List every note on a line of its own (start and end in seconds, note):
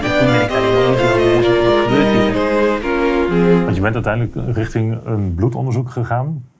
0.00 0.49 B3
0.00 0.47 D4
0.00 0.47 D5
0.00 0.26 G5
0.27 0.48 F5
0.48 0.73 C4
0.48 0.95 G4
0.48 1.42 C5
0.48 0.95 D#5
0.73 0.94 A#3
0.94 1.40 A3
0.94 1.89 F4
0.94 1.18 F5
1.18 1.41 D#5
1.41 1.64 A#3
1.41 2.33 A#4
1.41 1.88 D5
1.66 1.88 G#3
1.88 2.34 G3
1.88 2.82 D#4
1.88 2.34 D#5
2.33 2.81 G#3
2.33 2.80 G#4
2.33 2.80 C5
2.81 3.27 A#3
2.81 3.29 C#4
2.81 3.75 F4
2.81 3.28 A#4
3.28 3.74 F3
3.28 3.75 C4
3.28 3.76 G#4